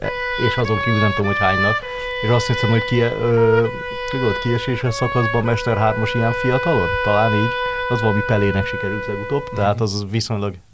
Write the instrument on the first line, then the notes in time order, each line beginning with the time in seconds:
oboe
0.03 B4
0.64 C#5
1.22 D5
1.82 B4
3.35 A#4
3.62 B4
4.85 C#5
5.44 B4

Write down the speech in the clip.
és azon kívül nem tudom, hogy hánynak. És azt hiszem, hogy ki, ö, hogy volt kieséses szakaszban Mester 3 ilyen fiatalon? Talán így. Az valami Pelének sikerült legutóbb, mm-hmm. tehát az viszonylag,